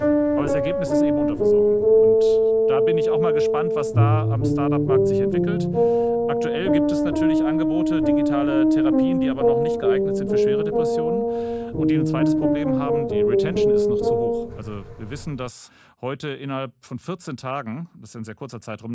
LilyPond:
\new Staff \with { instrumentName = "tuba" } { \time 4/4 \tempo 4 = 133 d'4 cis'4 d'4 gis4 | a1~ | a8. a,4 d4 g4 f16~ | f8. ais2 d'4 dis'16~ |
dis'4.~ dis'16 d'4 dis'4 c'16~ | c'8. ais4 g4 gis4 ais16~ | ais2 dis4 dis'8 d'8 | c'8 ais8 gis8 g8 gis4 ais4 | }